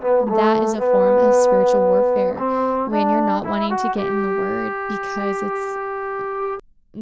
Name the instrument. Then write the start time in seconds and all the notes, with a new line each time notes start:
trombone
0.00 B3
0.28 A3
0.78 B3
2.38 C4
2.90 D4
3.44 E4
3.70 F#4
3.98 G4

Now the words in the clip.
that is a form of spiritual warfare when you're not wanting to get in the word because it's